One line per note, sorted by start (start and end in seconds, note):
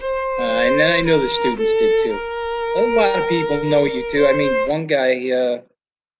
0.00 1.04 C5
1.04 1.57 A#4
1.57 2.09 A4
2.09 4.16 A#4
4.16 4.68 C5